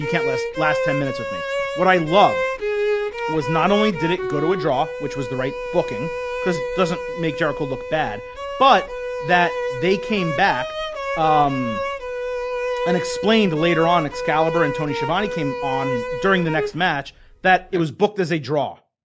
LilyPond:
\new Staff \with { instrumentName = "violin" } { \time 4/4 \tempo 4 = 115 ais'4 c''4 cis''2 | c''4 gis'4 ais'8 b'8 cis''8 ais'8 | fis'4 b'2.~ | b'1 |
cis''4 b'2~ b'8 cis''8 | dis''4 cis''8 b'8 cis''4 b'4~ | b'2 cis''4 b'4~ | b'8 ais'8 b'2~ b'8 ais'16 gis'16 | }